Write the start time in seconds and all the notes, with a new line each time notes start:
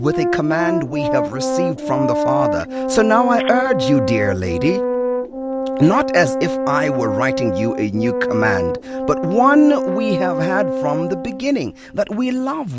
0.00 F4
0.42 E4
0.88 D4
1.30 C4
1.76 D4
2.63 C4
4.40 B3
5.31 C4
7.92 B3
8.81 C4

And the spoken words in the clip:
with a command we have received from the Father. So now I urge you, dear lady, not as if I were writing you a new command, but one we have had from the beginning, that we love